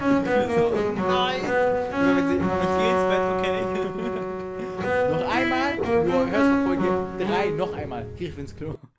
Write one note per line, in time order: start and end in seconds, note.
0.00 0.24 C#4
0.26 0.48 B3
0.48 0.72 A#3
0.75 0.97 G#3
0.97 1.45 F#3
1.46 1.91 B3
1.91 2.39 C#4
2.40 4.82 F#3
4.84 5.30 B3
5.30 5.78 E4
5.84 6.06 A#3
6.06 6.30 C4
6.31 6.77 C#4
6.77 7.25 F#3
7.25 7.74 G#3